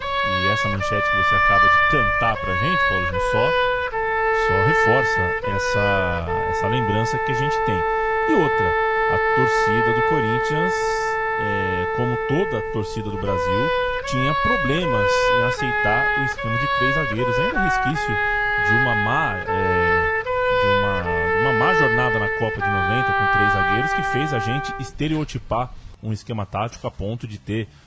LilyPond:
\new Staff \with { instrumentName = "oboe" } { \time 4/4 \tempo 4 = 77 cis''4 d''2 cis''4 | b'4 a'2 b'4 | a'1~ | a'1~ |
a'4 b'4 cis''4 b'4 | gis'4 cis''4 b'8 fis'8 gis'4~ | gis'4 a'4 b'4 a'4~ | a'4 g'2. | }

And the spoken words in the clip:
E essa manchete que você acaba de cantar pra gente, Paulo Júnior, só, só reforça essa, essa lembrança que a gente tem. E outra, a torcida do Corinthians, é, como toda a torcida do Brasil, tinha problemas em aceitar o esquema de três zagueiros, ainda resquício de uma má. É, de uma, de uma má jornada na Copa de 90 com três zagueiros que fez a gente estereotipar um esquema tático a ponto de ter